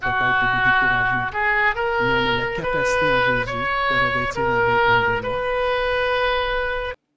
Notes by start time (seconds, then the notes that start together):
0.01 F#4
1.32 G#4
1.75 A#4
2.62 B4
3.46 C#5
4.35 A#4
5.23 B4